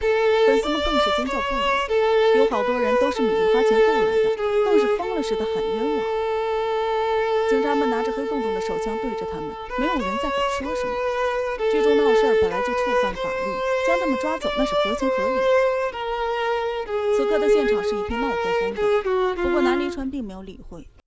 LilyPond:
\new Staff \with { instrumentName = "violin" } { \time 4/4 \tempo 4 = 96 a'4 d''4 cis''4 a'4 | b'4 a'2 gis'4 | a'1~ | a'2.~ a'8 b'8 |
cis''4 b'4. a'4. | b'4 c''2 d''4 | c''4. ais'4. gis'4~ | gis'4 ais'4 gis'8 fis'8 f'4 | }